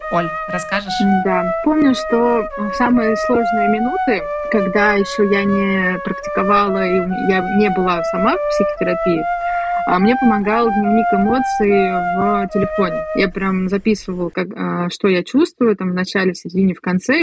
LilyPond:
\new Staff \with { instrumentName = "flute" } { \time 4/4 \tempo 4 = 144 dis''2 fis''4 e''4 | dis''2 cis''4 dis''4 | f''4 fis''4 d''2 | cis''2. d''4 |
e''4 fis''2 e''4 | d''4 e''4 f''2 | g''4 gis''8 g''8 f''4 g''4 | f''2 dis''2 | }